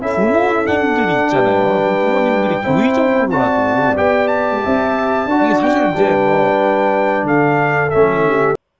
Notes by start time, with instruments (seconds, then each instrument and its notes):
0.00 tuba C#4, trombone E4, horn A4, trumpet E5
0.66 trombone D4, tuba D4, trumpet F#5
1.30 tuba G3, horn B4, trumpet G5
2.63 tuba C4, trombone E4, horn C5
3.30 trombone F#4, horn D5, trumpet A5
3.95 tuba B3, trombone G4, trumpet G5
4.27 trumpet A5
4.63 tuba C4, horn E5
5.25 tuba D4, trombone F#4, horn D5
5.62 trumpet G5
5.93 tuba G3, trombone D4, horn B4
7.23 tuba D3, horn A4, trumpet F5
7.90 tuba A3, trombone C#4, trumpet E5
8.27 horn G4